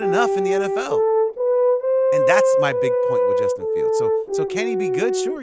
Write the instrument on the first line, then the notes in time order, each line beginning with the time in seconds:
horn
0.00 G4
0.88 A4
1.36 B4
1.80 C5
2.69 B4
3.59 A4
4.27 G4
4.47 F#4